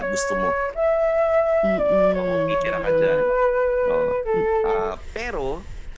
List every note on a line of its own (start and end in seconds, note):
0.00 0.71 C#5
0.74 1.78 E5
1.78 2.13 D5
2.13 2.84 C#5
2.84 4.24 B4
4.24 4.94 A4